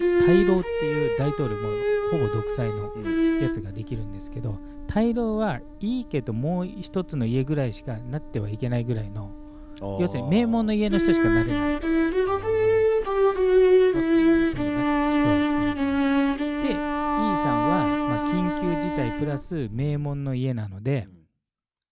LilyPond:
\new Staff \with { instrumentName = "viola" } { \time 4/4 \tempo 4 = 99 f'4 ais'4 gis'2~ | gis'4 e'4 d'2~ | d'1~ | d'1~ |
d'2 e'4 d'8 e'8 | fis'16 g'16 a'4 g'8 fis'4 e'4 | d'2 cis'4 d'4~ | d'1 | }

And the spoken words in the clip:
大老っていう大統領もほぼ独裁のうん。やつができるんですけど大老はいいけどもう一つの家ぐらいしかなってはいけないぐらいの要するに名門の家の人しかなれない。なるほどね、そう。うんで E さんは、まあ、緊急事態プラス名門の家なのでうん。